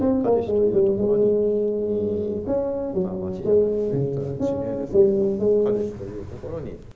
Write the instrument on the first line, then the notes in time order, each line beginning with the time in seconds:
tuba
0.00 C4
0.24 A#3
0.46 G#3
0.73 G3
0.97 G#3
2.46 C#4
2.94 F#3
3.45 G#3
3.92 C#3
4.39 C#4
4.93 G3
5.39 G#3